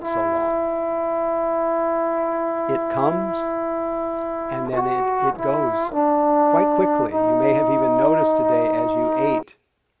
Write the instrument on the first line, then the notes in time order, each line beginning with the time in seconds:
trombone
0.00 E4
4.75 F#4
5.34 E4
5.91 D4
7.09 D#4